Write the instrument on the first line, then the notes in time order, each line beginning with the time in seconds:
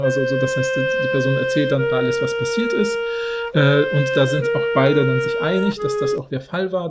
clarinet
0.00 C5
1.76 A#4
3.53 C5
4.41 A#4
5.76 G#4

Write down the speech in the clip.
Also so, das heißt, die Person erzählt dann alles, was passiert ist. Äh, und da sind auch beide dann sich einig, dass das auch der Fall war.